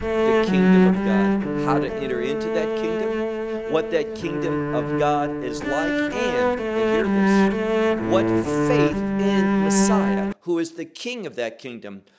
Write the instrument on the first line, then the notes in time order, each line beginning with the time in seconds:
cello
0.00 A3
0.47 F#3
0.95 G3
1.43 D3
1.87 A3
4.20 D3
5.64 D4
6.11 B3
6.58 A3
7.04 G3
7.51 A3
7.99 A2
8.44 D3
8.91 G3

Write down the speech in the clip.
the kingdom of God, how to enter into that kingdom, what that kingdom of God is like, and, and hear this, what faith in Messiah, who is the king of that kingdom,